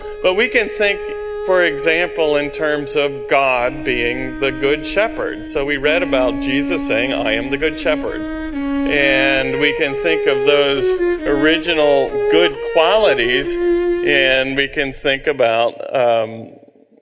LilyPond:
\new Staff \with { instrumentName = "viola" } { \time 4/4 \tempo 4 = 134 gis'1~ | gis'1 | dis'1~ | dis'4 cis'2.~ |
cis'4 dis'8 cis'8 dis'4 cis'4 | dis'4 ais'4 gis'2 | fis'8 f'8 dis'4 ais'4 gis'4 | ais'4 gis'8 fis'8 f'2 | }